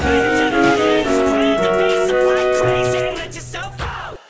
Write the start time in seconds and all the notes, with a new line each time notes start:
0.00 A#3 C#4 A#4 F#5
0.23 C4 D#4
0.51 C#4 E4 G#4 F5
0.76 B3 D#4 D#5
1.03 A#3 C#4 F#4 E5
1.30 G#3 G#4
1.56 F#3 F#4 A#4
2.08 B3 B4 D#5
2.62 B2